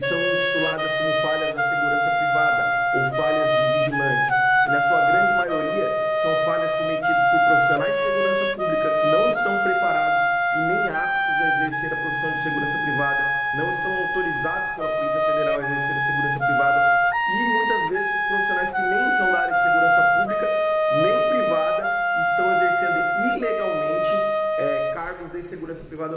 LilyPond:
\new Staff \with { instrumentName = "clarinet" } { \time 4/4 \tempo 4 = 77 cis''4 dis''4 f''2 | dis''4 gis''8 fis''8 f''4 dis''4~ | dis''4 f''4 cis''4 dis''4 | f''2 g''4 gis''4~ |
gis''2. dis''4 | gis''4 f''4 ais''4 gis''4 | fis''4 f''4 dis''2 | f''2 dis''2 | }